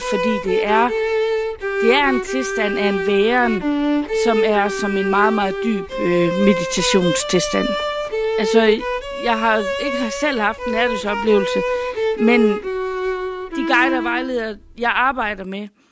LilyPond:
\new Staff \with { instrumentName = "violin" } { \time 4/4 \tempo 4 = 133 b'4 a'8 g'8 a'4. g'8~ | g'8 fis'8 g'2~ g'8 fis'8 | d'4 a'4 g'2~ | g'4 c''2 b'8 c''8 |
d''2 a'4. b'8 | cis''2.~ cis''8 b'8~ | b'8 ais'8 b'4. a'8 gis'4 | fis'2 e'2 | }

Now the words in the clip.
fordi det er, det er en tilstand af en væren, som er som en meget, meget dyb øh, meditationstilstand. Altså, jeg har ikke har selv haft en nærdødsoplevelse, men de guider og vejledere, jeg arbejder med,